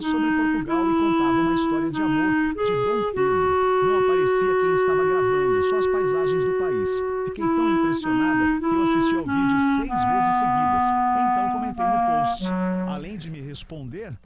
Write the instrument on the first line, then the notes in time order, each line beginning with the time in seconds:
clarinet
0.00 D#4
0.66 E4
1.91 D#4
2.54 G#4
3.13 F#4
7.38 E4
8.00 D#4
8.60 E4
9.23 C#4
9.86 B3
11.74 A#3
12.37 F#3